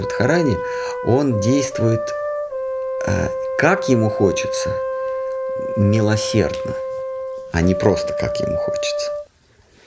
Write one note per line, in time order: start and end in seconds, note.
0.00 1.27 B4
1.29 1.70 C5
1.70 2.50 D5
2.50 7.57 C5
7.60 9.27 D5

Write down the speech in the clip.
Радхарани, он действует, э, как ему хочется, милосердно а не просто как ему хочется.